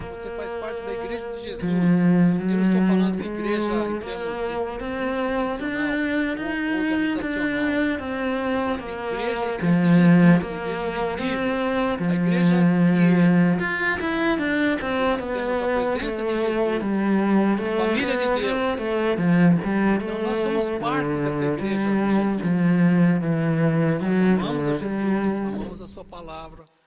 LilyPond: \new Staff \with { instrumentName = "cello" } { \time 4/4 \tempo 4 = 75 ais2 f4 fis4 | gis4 ais4 c'4 d'4 | dis'4 d'4 c'4 ais4 | f4 ais4 c'4 f4~ |
f4 f'8 e'8 d'8 c'8 b4 | a4 g4 a8 b8 c'8 a8 | f8 g8 a4 d4 g4 | f4 e4 fis8 d8 g4 | }